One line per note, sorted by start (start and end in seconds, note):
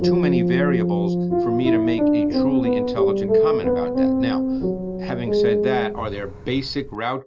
0.00 1.30 F3
1.30 1.63 F4
1.64 1.97 E4
1.98 2.31 D4
2.33 2.64 C4
2.64 2.96 B3
2.96 3.28 G3
3.28 3.61 A3
3.64 3.94 B3
3.94 4.60 C4
4.61 5.26 F#3
5.26 5.92 G#3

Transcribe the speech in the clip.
too many variables for me to make a truly intelligent comment about that. Now, having said that, are there basic route